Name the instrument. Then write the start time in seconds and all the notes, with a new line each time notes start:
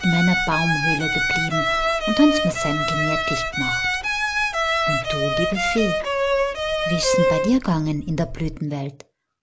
violin
0.00 F#5
0.51 G#5
0.99 F#5
1.50 E5
2.00 D#5
2.54 E5
3.52 F#5
4.03 G#5
4.53 E5
5.04 D#5
5.54 F5
5.77 D#5
6.04 C#5
6.55 D#5
7.03 C5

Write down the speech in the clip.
in meiner Baumhöhle geblieben und hans mir Sam gemütlich gemacht. Und du, liebe Fee, wie ist's denn bei dir gegangen in der Blütenwelt?